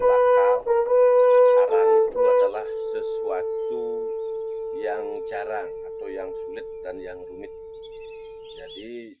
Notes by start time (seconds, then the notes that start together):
0.00 B4
0.65 A#4
0.86 B4
1.69 A4
2.14 B4
2.53 A4